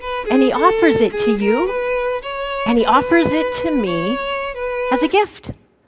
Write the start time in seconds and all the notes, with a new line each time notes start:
0.00 B4
0.25 G#4
0.55 A4
1.12 G#4
1.40 A#4
1.66 B4
2.22 C#5
2.78 B4
3.85 C#5
4.54 B4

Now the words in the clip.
and He offers it to you, and He offers it to me as a gift.